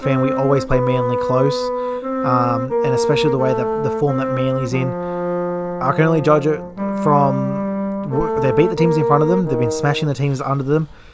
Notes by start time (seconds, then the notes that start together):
0.00 C4
0.68 B3
2.01 C4
2.69 A#3
3.36 A3
4.05 C4
4.70 F3
6.76 G3
8.09 A3
8.75 A#3
9.43 D#3